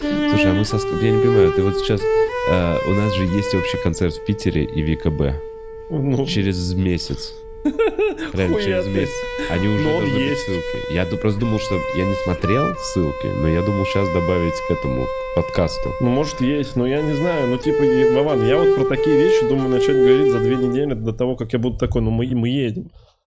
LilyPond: \new Staff \with { instrumentName = "viola" } { \time 4/4 \tempo 4 = 92 d'4 g'2 a'8 b'8 | c''4 b'4 a'2~ | a'1~ | a'4 b'2.~ |
b'4. c''4. d''8 c''8~ | c''1~ | c''2 b'4 a'4 | g'4 a'4 g'2 | }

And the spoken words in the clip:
Слушай, а мы со... Я не понимаю, ты вот сейчас... э, у нас же есть общий концерт в Питере и ВКБ. Ну, Через месяц. Реально, через месяц. Они уже Но должны есть. быть ссылки. Я просто думал, что... Я не смотрел ссылки, но я думал сейчас добавить к этому, к подкасту. Ну, может, есть, но я не знаю. Ну, типа, Вован, я вот про такие вещи думаю начать говорить за две недели до того, как я буду такой, ну, мы, мы едем.